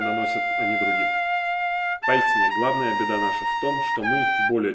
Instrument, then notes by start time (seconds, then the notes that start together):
trumpet
0.00 F5
2.02 A5
2.50 A#5
4.01 G5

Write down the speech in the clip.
наносят они другим. Поистине, главная беда наша в том, что мы, более